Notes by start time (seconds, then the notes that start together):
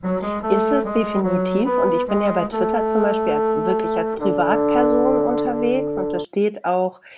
0.03 F#3
0.21 G#3
0.42 A3
0.84 G#3
1.23 F#3
1.64 B3
2.07 G#3
2.51 A3
4.19 D3